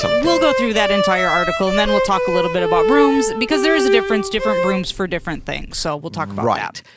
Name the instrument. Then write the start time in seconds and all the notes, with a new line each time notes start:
violin
0.00 D5
0.24 C5
0.73 D5
1.16 E5
1.66 D5
1.85 C5
2.11 B4
2.56 A4
3.48 G4
4.38 C5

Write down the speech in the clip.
something. We'll go through that entire article and then we'll talk a little bit about brooms because there is a difference, different brooms for different things. So we'll talk about right that.